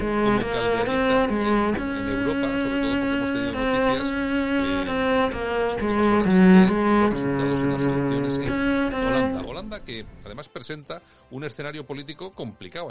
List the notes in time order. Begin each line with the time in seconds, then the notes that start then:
0.00 G#3
0.41 A#3
0.86 C4
1.29 G#3
1.77 C#4
3.53 C4
3.97 C#4
4.86 C4
5.32 A#3
5.80 G#3
6.24 F#3
6.68 G#3
7.12 C#3
8.47 C#4
8.91 C4